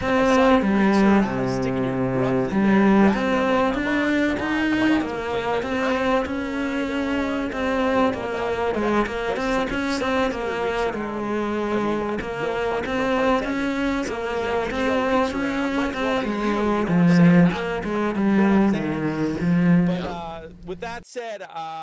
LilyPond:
\new Staff \with { instrumentName = "cello" } { \time 4/4 \tempo 4 = 96 c'4 g4 c2 | g4 c'4 d'4 dis'4 | ais4 c'4 cis'2 | c'4 ais4 gis8 ais8 c'8 cis'8 |
c'8 ais4 gis2 ais8~ | ais8 c'4 cis'4 ais4 c'8~ | c'8 cis'4 c'8 gis4 f4 | ais8 gis8 g4 dis4 f4 | }